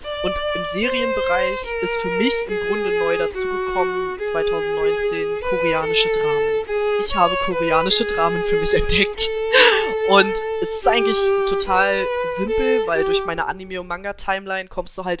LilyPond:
\new Staff \with { instrumentName = "violin" } { \time 4/4 \tempo 4 = 144 d''2 c''2 | ais'2 gis'2 | fis'2 gis'2~ | gis'4 b'4 a'2 |
gis'4 cis''4 b'4 gis'4~ | gis'2 a'2~ | a'2 g'2 | b'2 a'4 g'4 | }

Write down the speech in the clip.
Und im Serienbereich ist für mich im Grunde neu dazugekommen 2019 koreanische Dramen. Ich habe koreanische Dramen für mich entdeckt. Und es ist eigentlich total simpel, weil durch meine Anime- und Manga-Timeline kommst du halt